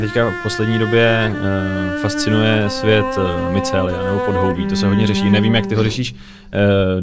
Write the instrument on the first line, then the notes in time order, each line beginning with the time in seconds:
cello
0.00 F4
1.31 D4
2.61 C4
3.89 B3
4.55 G3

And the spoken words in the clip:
teďka v poslední době uh, fascinuje svět uh, mycelia nebo podhoubí. To se hodně řeší. Nevím, jak ty ho řešíš uh,